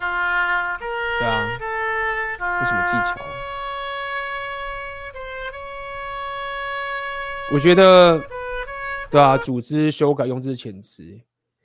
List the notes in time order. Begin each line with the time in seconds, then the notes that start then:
0.00 F4
0.80 A#4
1.59 A4
2.38 F4
3.16 C#5
5.14 C5
5.52 C#5
8.30 B4
8.66 C#5
9.11 A#4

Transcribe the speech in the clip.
对啊。有什么技巧？我觉得，对啊，组织、修改、用字遣词，